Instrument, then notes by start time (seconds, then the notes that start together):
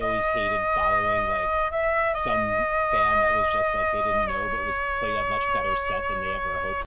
flute
0.00 D#5
1.71 E5
2.14 D#5
4.27 C#5